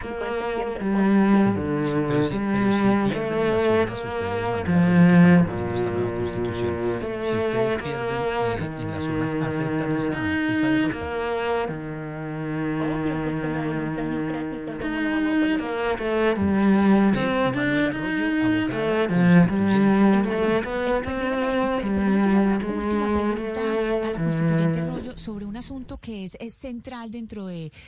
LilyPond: \new Staff \with { instrumentName = "cello" } { \time 4/4 \tempo 4 = 77 ais4 g4 d4 g4 | a4 ais4 f4 ais,4~ | ais,4 a4 ais4 dis4~ | dis4 dis'4 ais4 dis4~ |
dis2. dis'4 | ais8 a8 g4 c'8 d'8 dis'4 | a8 f8 g4 a8 b8 c'4 | g4 gis4 a4 e4 | }